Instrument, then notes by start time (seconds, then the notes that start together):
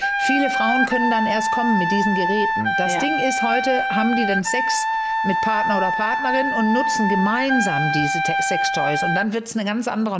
trumpet
0.00 G5
0.89 A5
2.64 G5
4.44 A5
7.48 G5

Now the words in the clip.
viele Frauen können dann erst kommen mit diesen Geräten. Das Ja. Ding ist heute, haben die dann Sex mit Partner oder Partnerin und nutzen gemeinsam diese Sextoys und dann wird's eine ganz andere